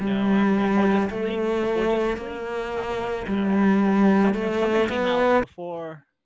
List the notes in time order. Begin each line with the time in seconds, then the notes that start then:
0.00 G3
1.10 A3
2.17 A#3
3.26 G3
4.34 A3
4.89 B3